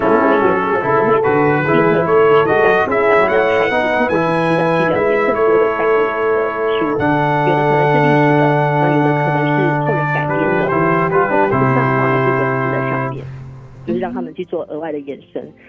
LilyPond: <<
  \new Staff \with { instrumentName = "trumpet" } { \time 4/4 \tempo 4 = 146 a'2. b'4~ | b'4 cis''4 dis''4 e''4 | fis''2 gis''2 | e''4 cis''2.~ |
cis''4 fis''2.~ | fis''1 | d''4 b'4 c''4 b'4 | c''1 | }
  \new Staff \with { instrumentName = "horn" } { \time 4/4 e'4 fis'8 gis'8 a'2 | gis'4 a'2 gis'4 | cis''4 b'2.~ | b'4 a'2.~ |
a'1~ | a'1~ | a'4 g'2.~ | g'1 | }
  \new Staff \with { instrumentName = "trombone" } { \time 4/4 cis'2 e'4 fis'4 | e'2 fis'4 e'4~ | e'4 dis'4 e'2~ | e'1~ |
e'4 d'2.~ | d'1~ | d'2 e'4 f'8 d'8 | e'1 | }
  \new Staff \with { instrumentName = "tuba" } { \time 4/4 a8 gis8 fis4 cis4 d4 | e4 a4 gis8 fis8 cis'4 | a4 b4 e2 | gis4 a2.~ |
a4 d2.~ | d1~ | d4 g8 f8 e4 g4 | c1 | }
>>